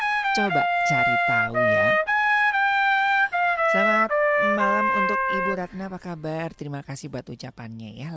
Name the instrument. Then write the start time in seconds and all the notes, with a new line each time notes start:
trumpet
0.00 G#5
0.23 G5
0.49 F5
1.53 D#5
2.06 G#5
2.52 G5
3.31 F5
3.57 E5
4.09 D5
4.59 C5